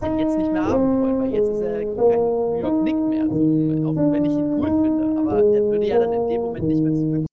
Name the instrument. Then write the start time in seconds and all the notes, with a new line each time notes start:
tuba
0.01 D#4
0.68 C4
1.31 G#3
1.98 A#3
2.62 D#4
3.30 D#3
3.96 D4
4.62 D#4
5.30 G#3
5.90 A#3
6.58 D#3